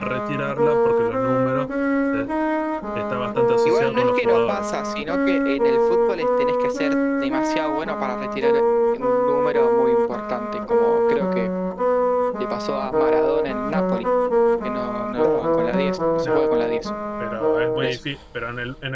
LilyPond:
\new Staff \with { instrumentName = "bassoon" } { \time 4/4 \tempo 4 = 107 gis4 ais4 c'4 cis'4 | dis'4 gis4 ais4 b8 ais8 | gis4 cis'4 ais4 b4 | cis'4 dis'4 gis4 ais4 |
b4 ais4 gis4 ais4 | fis4 b4 gis4 dis4 | gis8 fis8 b8 ais8 gis4 dis8 e8 | fis8 e8 dis4 gis4 dis4 | }